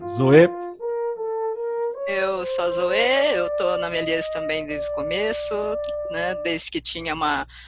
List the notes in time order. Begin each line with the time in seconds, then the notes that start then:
0.00 F4
0.79 A#4
1.16 A4
1.55 A#4
1.94 C#5
2.34 C5
3.12 D5
3.89 D#5
4.68 D5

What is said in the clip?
Zoe? Eu sou a Zoe, eu estou na Melies também desde o começo, né? Desde que tinha uma